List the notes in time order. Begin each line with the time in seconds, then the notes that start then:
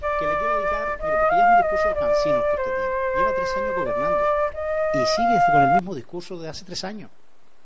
0.01 D5
0.99 D#5
1.29 F5
1.61 D#5
1.94 D5
2.57 C5
3.85 D5
4.53 D#5
5.16 F5